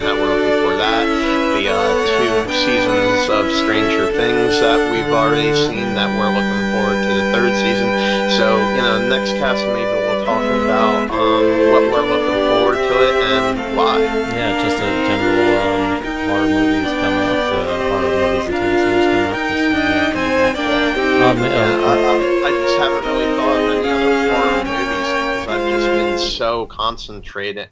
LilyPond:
<<
  \new Staff \with { instrumentName = "violin" } { \time 4/4 \tempo 4 = 73 d''4 e''4 fis''4 g''8 fis''8 | e''4 fis''2 g''4~ | g''2.~ g''8 d''8~ | d''8 e''4 c''4 d''4 e''8~ |
e''8 f''2. g''8~ | g''4. dis''4 f''4 g''8~ | g''8 gis''8 g''4 f''8 dis''8 cis''4 | dis''4 f''4 g''4 f''4 | }
  \new Staff \with { instrumentName = "violin" } { \time 4/4 a'4. b'8 cis''4 b'4~ | b'8 a'2~ a'8 b'4~ | b'1~ | b'4. a'4. g'4~ |
g'8 a'4 ais'2~ ais'8~ | ais'8 d''4 c''4 ais'4. | dis''8 c''8 d''8 g'8 c''4. ais'8~ | ais'8 gis'4. cis''4 c''4 | }
  \new Staff \with { instrumentName = "viola" } { \time 4/4 fis'4 e'4 a'4 d'4 | e'4 d'2.~ | d'1~ | d'8 b4 e'4 d'4 c'8~ |
c'4. d'8 dis'8 f'8 d'8 dis'8~ | dis'8 d'8. g'4~ g'16 f'4 dis'8~ | dis'4 d'8 dis'8 f'2 | dis'4 cis'2 f'4 | }
  \new Staff \with { instrumentName = "cello" } { \time 4/4 d'4 cis'4 b8 a8 b4 | cis'4 d'4 d4 g4~ | g1~ | g8 gis4 a4 b4 c'8~ |
c'8 a4 ais8 c'8 d'8 ais8 dis'8~ | dis'8 b4 c'4 d'4 dis'8 | d'8 c'8 ais8 c'8 a4 ais4 | c'4 cis'8 c'8 ais4 gis4 | }
>>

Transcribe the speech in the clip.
how we're looking for that. The uh, two seasons of Stranger Things that we've already seen that we're looking forward to the third season. So you know, next cast maybe we'll talk about um, what we're looking forward to it and why. yeah, just a general um, horror movies coming up, uh, horror movies and TV series coming up this year. Yeah, we can do that. Yeah. Um, Yeah, uh, I, I, I just haven't really thought of any other horror movies because I've just been so concentrated